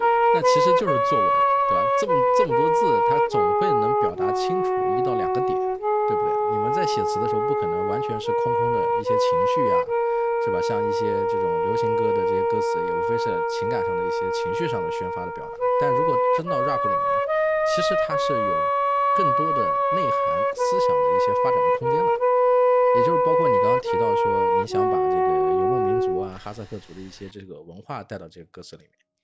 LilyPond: \new Staff \with { instrumentName = "saxophone" } { \time 4/4 \tempo 4 = 73 ais'8 b'8 cis''4. b'8 ais'4 | gis'4 fis'2 gis'4~ | gis'2 ais'4 b'4 | ais'1~ |
ais'2. b'4 | cis''4 dis''4 cis''2~ | cis''4 b'4. ais'8 b'4~ | b'4 ais'4 fis'2 | }